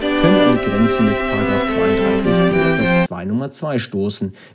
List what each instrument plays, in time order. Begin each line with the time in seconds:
0.00 cello B3, viola D4, violin G4 D5
0.55 cello C4, viola C4, violin E5
1.38 cello B3
1.67 cello A3, violin A4
1.97 cello G3
2.23 cello F3, violin G4 D5
2.52 cello E3, violin G5
2.79 cello F3, violin C5